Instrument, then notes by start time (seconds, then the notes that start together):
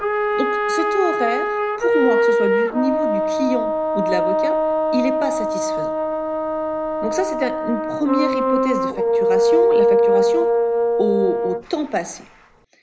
trombone
0.00 G#4
1.80 A#4
2.70 D#4
8.04 C4
8.94 A#3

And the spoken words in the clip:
Donc ce taux horaire, pour moi, que ce soit du niveau du client ou de l'avocat, il n'est pas satisfaisant. Donc ça, c'est une première hypothèse de facturation, la facturation au, au temps passé.